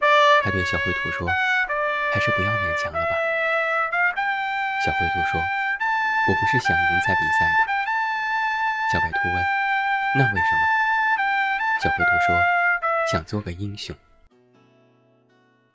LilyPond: \new Staff \with { instrumentName = "trumpet" } { \time 4/4 \tempo 4 = 145 d''4 cis''2 fis''4 | d''2. e''4~ | e''4. f''8 g''2~ | g''2 a''2 |
g''4 a''4. g''8 a''4~ | a''2 g''2~ | g''4 a''2 g''4 | a''8 g''8 f''2 e''4 | }